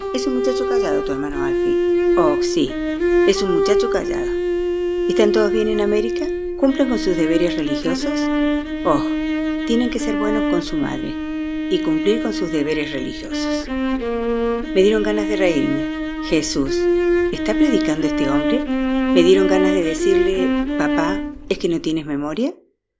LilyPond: \new Staff \with { instrumentName = "viola" } { \time 4/4 \tempo 4 = 90 g'2 f'2 | dis'8 f'8 g'4 f'2~ | f'2 dis'4. d'16 c'16 | d'4 dis'2 d'4 |
dis'1 | d'8 c'8 ais4 dis'2~ | dis'4 f'4 dis'4 d'4 | c'4 d'8. dis'16 f'8 c'8 d'4 | }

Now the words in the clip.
Es un muchacho callado tu hermano Alfie. Oh, sí, es un muchacho callado. ¿Están todos bien en América? ¿Cumplen con sus deberes religiosos? Oh, tienen que ser buenos con su madre y cumplir con sus deberes religiosos. Me dieron ganas de reírme. Jesús, ¿está predicando este hombre? Me dieron ganas de decirle, papá, ¿es que no tienes memoria?